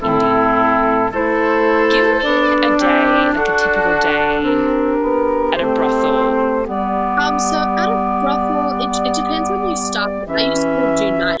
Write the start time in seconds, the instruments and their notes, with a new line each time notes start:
0.00 bassoon A2, clarinet C4, oboe E4, flute A4
1.10 bassoon A3, clarinet E4, oboe A4, flute C5
2.22 bassoon B3, clarinet D4, flute D5
2.78 bassoon C4, oboe G4
3.34 bassoon D4, oboe F#4, flute A4
4.42 bassoon C4, oboe G4, flute A#4
5.02 bassoon B3
5.55 bassoon A3, clarinet C4, flute C5
6.64 bassoon G3, clarinet B3, flute D5
10.26 bassoon E3, clarinet C#4, flute E5